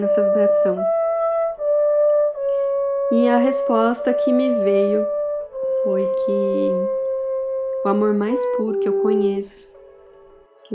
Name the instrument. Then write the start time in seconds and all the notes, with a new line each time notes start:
horn
0.00 D5
0.76 E5
1.58 D5
2.34 C#5
3.95 D5
5.52 C5
8.26 B4
8.66 G4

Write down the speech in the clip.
nessa vibração. E a resposta que me veio foi que o amor mais puro que eu conheço, que